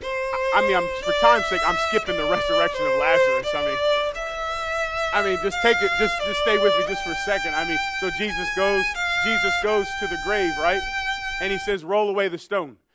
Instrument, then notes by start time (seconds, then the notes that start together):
violin
0.02 C5
1.02 D5
1.35 E5
2.06 D5
2.73 C5
3.43 D5
4.14 E5
5.50 F5
6.19 D5
6.87 G5
8.28 G#5
8.94 F5
9.66 G5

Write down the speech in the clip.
I, I mean, I'm, for time's sake, I'm skipping the resurrection of Lazarus. I mean, I mean, just take it, just, just stay with me just for a second. I mean, so Jesus goes, Jesus goes to the grave, right? And he says, roll away the stone.